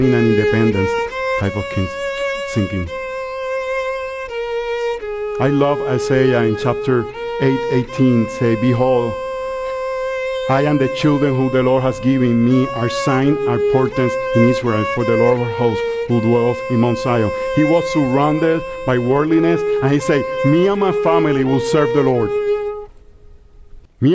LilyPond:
\new Staff \with { instrumentName = "violin" } { \time 4/4 \tempo 4 = 84 gis'4 ais'8 c''8 cis''2 | c''2 ais'4 gis'4~ | gis'2 ais'4 c''4~ | c''1~ |
c''4. cis''4 gis'4 c''8~ | c''8 cis''8 c''8 ais'4 c''4.~ | c''2. gis'4 | c''4 gis'4 ais'4 gis'4 | }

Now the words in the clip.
in an independence type of thinking. I love Isaiah in chapter 8 18 say, Behold, I and the children whom the Lord has given me are sign, are portents in Israel for the Lord of hosts who dwells in Mount Zion. He was surrounded by worldliness, and he said, Me and my family will serve the Lord. Me